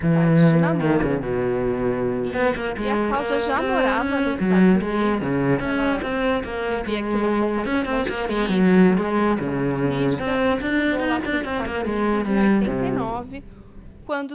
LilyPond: \new Staff \with { instrumentName = "cello" } { \time 4/4 \tempo 4 = 147 e2 dis8 cis8 b,4~ | b,4.~ b,16 b8 ais8 gis4 ais16~ | ais8. c'4 cis'4 fis4 gis16~ | gis8. cis4 cis'4 c'4 ais16~ |
ais8. gis2 cis'8 c'8 ais16~ | ais16 gis8 fis4~ fis16 gis4 cis4~ | cis4 c'4 d'4 dis'8 d'8 | c'8 ais8 gis4 g4 c4 | }